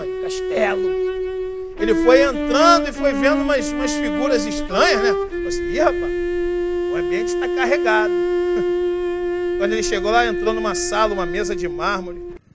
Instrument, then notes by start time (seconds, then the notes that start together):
viola
0.00 F#4
1.78 E4
2.33 D4
2.95 C#4
3.57 D4
4.69 G4
5.30 F4